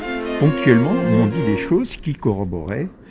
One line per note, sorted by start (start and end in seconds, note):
0.00 0.45 A3
0.00 0.67 C4
0.00 1.75 F4
0.00 0.22 F5
0.25 0.43 D#5
0.43 0.89 A#3
0.43 0.86 C#5
0.69 1.09 A#3
0.89 1.29 F3
0.89 1.30 C5
1.09 1.30 A3
1.29 1.72 A#2
1.29 1.73 C#4
1.29 1.73 A#4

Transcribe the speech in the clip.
ponctuellement, m'ont dit des choses qui corroboraient